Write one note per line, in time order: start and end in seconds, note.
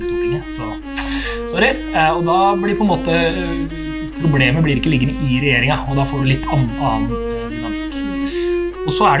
0.00 0.40 F4
0.40 0.81 D#4
0.82 1.23 C#4
1.23 1.64 A#3
1.66 2.07 D#4
2.07 2.86 F4
2.86 3.26 C4
3.26 3.67 C#4
3.69 4.11 D#4
4.13 4.53 C#4
4.53 5.86 C4
5.86 6.26 C#4
6.26 6.67 D#4
6.68 7.08 C#4
7.08 7.49 A#3
7.50 7.90 D#4
7.90 8.30 C#4
8.30 8.71 F4
8.74 9.15 F#4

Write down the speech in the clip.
i Stortinget. Så sorry. Uh, og da blir på en måte Problemet blir ikke liggende i regjeringa, og da får du litt annen, annen dynamikk. Og så er